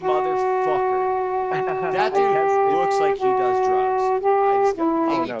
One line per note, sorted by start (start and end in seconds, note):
0.01 2.11 F#4
2.11 3.16 G4
3.16 4.20 F#4
4.20 4.73 G4
4.74 5.26 E4